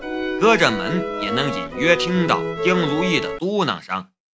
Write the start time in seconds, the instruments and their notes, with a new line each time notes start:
0.00 tuba D#4, horn F#4, violin B4, oboe F#5
0.41 tuba E4, horn E4, oboe G#5
0.65 oboe F#5
0.83 tuba G#3, oboe E5
1.08 horn D#4
1.26 tuba A#3, horn C#4, violin C#5
1.70 tuba B3, horn F#4, violin B4, oboe D#5
2.13 tuba E3, horn G#4, oboe E5
2.56 tuba A3, horn A4, violin C#5
2.74 tuba B3
2.97 tuba C#4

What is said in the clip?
隔着门也能隐约听到江如意的嘟囔声，